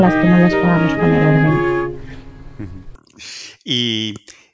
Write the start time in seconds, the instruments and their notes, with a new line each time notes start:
0.00 tuba D#3, viola D#4, oboe G4, trumpet D#5
0.24 tuba F3, oboe G#4
0.49 tuba G3, oboe A#4
0.74 tuba D#3, viola C#4
0.95 tuba G#3, viola C4, oboe G#4
1.44 tuba C#3, viola F4, trumpet C#5